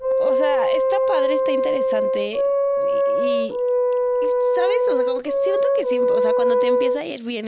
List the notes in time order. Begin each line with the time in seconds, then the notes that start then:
0.00 C5
2.32 C#5
3.49 B4
5.25 C#5
5.83 B4